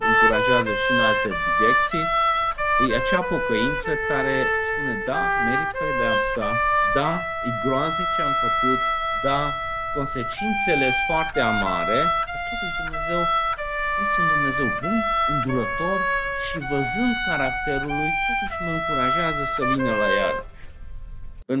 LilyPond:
\new Staff \with { instrumentName = "oboe" } { \time 4/4 \tempo 4 = 94 a'8 b'8 c''4 d''4 e''4 | d''8 c''8 b'4 a'2 | g'4 c''4 d''4 e''4~ | e''1~ |
e''16 g''4. f''8 e''4 f''8.~ | f''16 e''4 d''2 e''8.~ | e''16 cis''4.~ cis''16 fis''2 | g''4 e''4.~ e''16 d''16 c''4 | }